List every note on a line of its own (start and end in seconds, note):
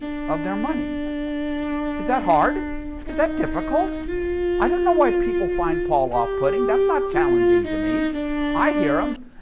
0.00 3.05 D4
3.06 4.07 D#4
4.07 6.11 F4
6.12 7.13 G4
7.13 7.64 F4
7.64 8.13 D#4
8.13 9.14 D4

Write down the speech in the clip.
of their money. Is that hard? Is that difficult? I don't know why people find Paul off putting. That's not challenging to me. I hear him.